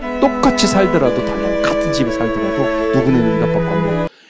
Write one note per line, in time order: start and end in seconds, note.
0.00 2.05 G#3
0.00 1.02 B3
0.00 2.55 B4
0.00 1.02 E5
1.03 3.82 E4
1.03 2.05 D5
2.05 3.07 A3
2.05 3.07 C#5
2.55 3.56 A4
3.08 4.07 E3
3.08 4.07 B4
3.56 4.07 G#4
3.85 4.07 D4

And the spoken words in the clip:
똑같이 살더라도 달라요. 같은 집에 살더라도 누구는 응답받고 안 받고.